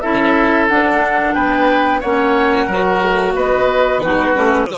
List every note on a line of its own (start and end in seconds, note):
0.00 0.70 C#4
0.00 0.69 E4
0.00 1.34 A4
0.00 0.67 E5
0.67 2.03 D4
0.67 1.35 D4
0.67 1.33 F#5
1.33 2.01 B3
1.33 2.00 B4
1.33 2.00 G5
2.00 2.67 A#3
2.00 2.70 C#4
2.00 2.66 C#5
2.00 3.35 F#5
2.66 3.34 F#3
2.66 4.03 F#4
2.66 3.32 A#4
3.34 4.34 B3
3.34 4.02 B4
3.34 4.00 D#5
4.00 4.34 D#4
4.00 4.66 F#4
4.00 4.66 B4
4.34 4.66 A3
4.34 4.66 C#4